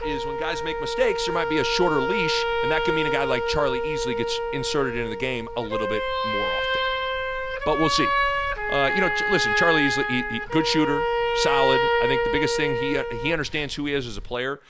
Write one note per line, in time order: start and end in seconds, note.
0.00 5.70 A#4
5.70 7.60 C5
7.60 8.55 C#5
8.56 10.46 G#4
10.49 13.35 A#4